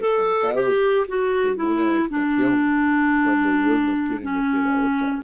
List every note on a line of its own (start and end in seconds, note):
0.00 0.53 A4
0.54 1.06 G4
1.08 1.56 F#4
1.56 2.08 E4
2.09 4.20 D4
4.22 5.22 C#4